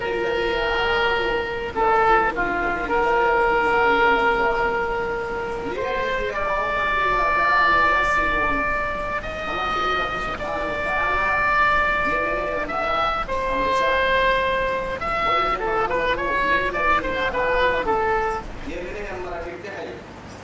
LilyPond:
\new Staff \with { instrumentName = "oboe" } { \time 4/4 \tempo 4 = 104 ais'2. a'4 | f'4 ais'2.~ | ais'2 c''4 d''4~ | d''1 |
dis''2 d''2~ | d''2 e''4 c''4~ | c''2 e''4 a'8 b'8 | cis''4 d''8 c''8 b'4 a'4 | }